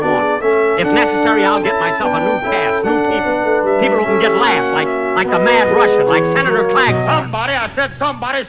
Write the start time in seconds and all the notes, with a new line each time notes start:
0.00 B3 D4 F#4 D5
0.19 G#4
0.40 A3 C#4 A4 E5
0.82 D4 F#5
1.55 G5
1.62 C#4 E4 A5
2.00 B3 D4 B4 G5
2.41 C#4 E4 A4
2.83 D4 F#5
3.04 C#4
3.23 B3 B4
3.44 A3
3.63 G3 E5
4.02 A3 C#4 A4
4.23 G4
4.43 A#3 F#4 F#5
4.84 E5
5.23 B3 D#5
5.66 G#3 G#4
6.06 E3 C#5
6.44 F#3 A#3 F#4
6.86 B2 F#3 D#5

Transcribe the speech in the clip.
want to. If necessary, I'll get myself a new cast, new people. People who can get laughs, like like the mad Russian, like Senator Claghorn. Somebody, I said somebody